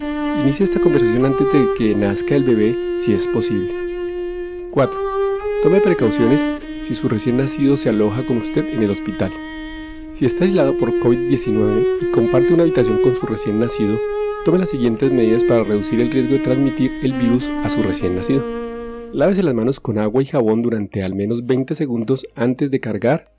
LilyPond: \new Staff \with { instrumentName = "viola" } { \time 4/4 \tempo 4 = 100 d'4 f'4 g'4 f'4~ | f'1 | g'4 gis'4 d'4 dis'4~ | dis'1~ |
dis'4 f'2 fis'4 | f'4 fis'4 gis'2~ | gis'4 f'4 dis'2~ | dis'8 c'8 d'4 ais2 | }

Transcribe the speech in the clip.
Inicie esta conversación antes de que nazca el bebé si es posible. 4. Tome precauciones si su recién nacido se aloja con usted en el hospital. Si está aislado por COVID-19 y comparte una habitación con su recién nacido, tome las siguientes medidas para reducir el riesgo de transmitir el virus a su recién nacido. Lávese las manos con agua y jabón durante al menos 20 segundos antes de cargar